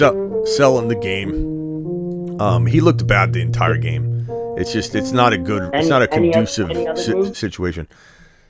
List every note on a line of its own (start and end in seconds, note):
0.00 0.29 G3
0.29 0.60 A3
0.61 1.22 A#3
1.23 1.84 D#3
1.84 2.44 F3
2.44 4.28 A#2
4.28 4.89 A#3
4.93 5.52 C4
5.52 6.73 C#4
6.73 7.34 A#3